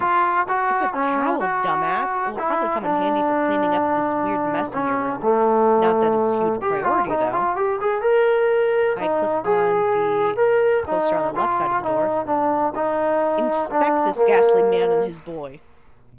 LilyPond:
\new Staff \with { instrumentName = "trombone" } { \time 4/4 \tempo 4 = 127 f'4 fis'4 cis'4 fis'4~ | fis'4 e'4 d'2~ | d'2 cis'4 a4~ | a2 g'8 f'8 dis'8 f'8 |
g'8 gis'8 ais'2 dis'4 | gis'2 ais'4 dis'4 | f'4 dis'4 d'4 dis'4~ | dis'4 d'4 ais2 | }